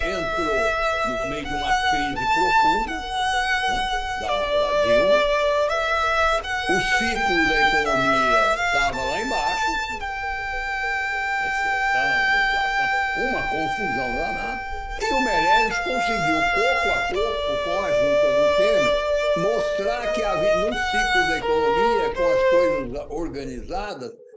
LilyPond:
\new Staff \with { instrumentName = "violin" } { \time 4/4 \tempo 4 = 84 e''2 fis''4 a''4 | fis''2 d''2 | e''4 fis''4 g''4 e''4 | f''8 a''4. g''2~ |
g''1~ | g''4 a''4 f''2 | d''1 | dis''4 fis''4 ais'4 c''4 | }